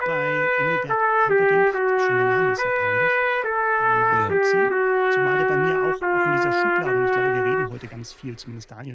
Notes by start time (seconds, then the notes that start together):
0.00 B4
0.88 A4
1.29 G4
1.73 F#4
2.58 B4
3.44 A4
4.30 G4
4.70 F#4
6.01 F4
6.85 F#4